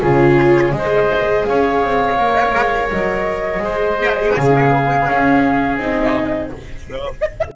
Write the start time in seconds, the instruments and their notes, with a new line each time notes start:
0.00 double bass C#3, viola F4, oboe G#4, flute C#5
0.72 double bass G#3, viola G#4, oboe C5, flute D#5
1.44 double bass C#4, oboe C#5, flute F5
1.83 double bass C4
2.17 double bass A#3, viola A#4
2.54 double bass G#3
2.90 double bass F#3, flute D#5
3.59 double bass G#3, viola G#4, oboe C5
4.34 double bass C#3, oboe G#4, flute F5
5.06 double bass C#4, viola C#4
5.76 double bass C4, viola D#4, flute D#5